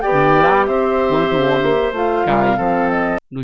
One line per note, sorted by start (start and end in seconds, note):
0.00 0.67 B3
0.00 1.93 G4
0.00 0.66 D5
0.00 0.64 G5
0.65 1.62 C4
0.65 2.26 C5
0.65 1.93 E5
1.62 1.92 A#3
1.92 2.24 A3
1.92 2.56 F4
1.92 2.89 F5
2.26 2.58 G3
2.26 2.57 A#4
2.56 3.18 F3
2.56 3.18 C4
2.56 3.18 A4
2.89 3.18 D#5